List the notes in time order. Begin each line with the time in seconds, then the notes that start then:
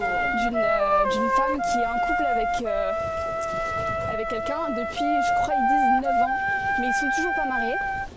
0.00 F5
0.52 E5
0.78 D5
1.04 C5
1.57 F5
2.63 E5
4.95 F5
5.48 G5
6.04 F5
6.25 G5